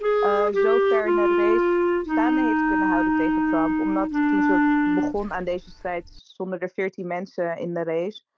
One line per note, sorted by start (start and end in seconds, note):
0.00 0.52 G#4
0.53 1.03 G4
1.03 2.05 F4
2.05 4.10 D#4
4.10 5.13 D4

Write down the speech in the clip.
uh, zo ver in de race staande heeft kunnen houden tegen Trump. Omdat toen ze begon aan deze strijd stonden er veertien mensen in de race.